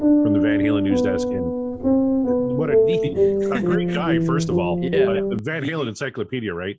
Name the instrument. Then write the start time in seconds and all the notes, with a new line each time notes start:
tuba
0.00 D4
0.90 B3
1.83 C4
2.24 B3
2.68 A3
3.15 G3
3.61 F3
4.03 E3
4.50 F3
4.92 G3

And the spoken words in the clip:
from the Van Halen news desk, and what a, a great guy, first of all. Yeah. Uh, Van Halen Encyclopedia, right?